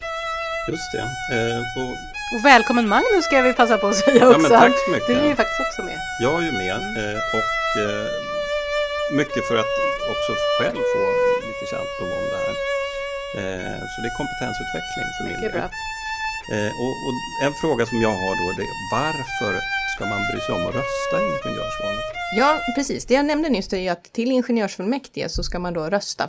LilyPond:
\new Staff \with { instrumentName = "violin" } { \time 4/4 \tempo 4 = 84 e''4 fis''2 gis''4 | fis''8 e''8 d''4 cis''4 d''8 e''8 | fis''2 e''4 d''4~ | d''4 cis''4 d''4 b'4 |
cis''2. fis''4~ | fis''2 a''4 ais''4~ | ais''4 a''4 ais''4 g''4 | f''8 dis''8 cis''4 dis''4 f''4 | }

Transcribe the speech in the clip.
Just det. Eh, och, Och välkommen Magnus ska vi passa på att säga Ja, också. men tack så mycket. Du är ju faktiskt också med. jag är ju med Mm. eh, och eh, mycket för att också själv få lite kännedom om det här. Eh, så det är kompetensutveckling för min Mycket del. bra. Eh, och, och en fråga som jag har då det är varför ska man bry sig om att rösta i ingenjörsvalet? Ja, precis. Det jag nämnde nyss är att till ingenjörsfullmäktige så ska man då rösta.